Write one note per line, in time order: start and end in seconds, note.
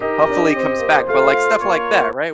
0.00 0.24 D#4
0.00 1.06 G4
0.00 0.54 A#4
0.00 1.07 D#5
0.28 0.53 D4
0.53 0.78 C4
0.53 1.61 C5
0.78 1.05 A#3
1.06 1.60 A3
1.06 2.13 F4
1.06 1.59 F5
1.59 2.13 A#3
1.59 2.13 A#4
1.59 2.13 C#5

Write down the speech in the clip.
hopefully he comes back. But like stuff like that, right?